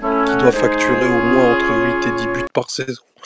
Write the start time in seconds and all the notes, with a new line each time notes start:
0.00 A3 C#4 E4 C#5
0.27 F#4
0.51 G#3 D#4 G#4 C5
0.98 C#3 F4 C#5